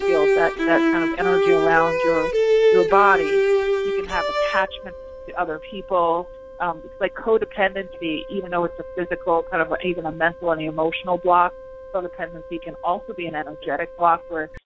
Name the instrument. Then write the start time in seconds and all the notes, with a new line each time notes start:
violin
0.00 G4
0.58 E4
1.19 G4
1.74 B4
2.32 A4
2.88 G4
4.09 D5
4.67 C5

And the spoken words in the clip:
field, that that kind of energy around your your body, you can have attachments to other people. Um, it's like codependency, even though it's a physical, kind of even a mental and emotional block. Codependency can also be an energetic block where